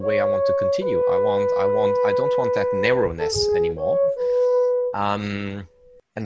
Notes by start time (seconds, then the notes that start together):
0.00 C#5
0.81 B4
3.17 A4
3.33 G#4
3.76 C#5
4.16 B4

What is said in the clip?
way I want to continue. I want, I want, I don't want that narrowness anymore. Um, and